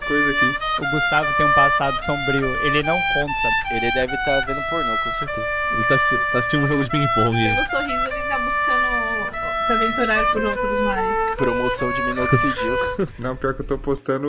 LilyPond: \new Staff \with { instrumentName = "oboe" } { \time 4/4 \tempo 4 = 148 d''4. dis''8 f''4 d''4~ | d''8 dis''8 f''4 d''4 g''4 | a''4 g''4 fis''4 e''4~ | e''4 d''2.~ |
d''4 e''4 g''4 f''8 e''8 | d''2. e''4~ | e''4 d''8 c''8 b'4 a'4 | b'4 cis''4 d''4 b'4 | }